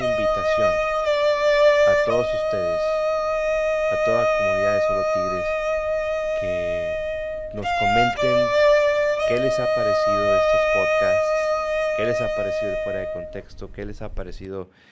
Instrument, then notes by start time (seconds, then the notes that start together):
violin
0.00 D#5
1.05 D5
2.09 D#5
7.62 F5
8.17 D5
9.19 D#5